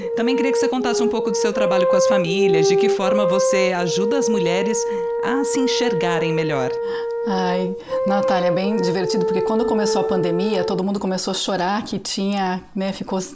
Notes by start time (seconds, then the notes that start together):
0.00 A#4
0.76 G#4
1.15 A#4
1.52 C5
2.25 G4
2.99 C5
3.77 A#4
7.88 C5
8.62 A#4
8.98 A4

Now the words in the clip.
Também queria que você contasse um pouco do seu trabalho com as famílias, de que forma você ajuda as mulheres a se enxergarem melhor. Ai, Natália, é bem divertido, porque quando começou a pandemia, todo mundo começou a chorar que tinha, né, ficou